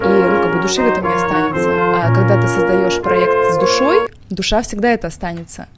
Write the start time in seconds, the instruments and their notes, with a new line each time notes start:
0.00 tuba A#3, trombone C#4, horn F4, trumpet A#4
0.25 tuba G#3
0.49 tuba F#3, horn F#4
0.76 trombone D#4, trumpet C5
1.01 tuba F3, trombone F4, horn A#4, trumpet C#5
1.27 tuba D#3, trombone F#4
1.51 tuba F3, trombone C4, horn A4, trumpet C5
1.76 trombone F4
2.01 tuba A#2, trombone C#4, horn F4, trumpet A#4
2.54 tuba A#3
3.03 tuba A3, trombone F4, trumpet C5, horn C5
3.56 tuba A#3, trumpet C#5
3.82 horn A#4